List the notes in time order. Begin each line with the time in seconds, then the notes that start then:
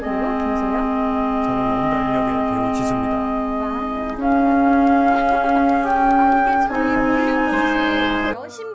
0.00 G#3 C4 G#4 D#5
4.16 C#4 F5
5.84 G5
6.67 C4 D#4 G#5
7.51 G#3 C5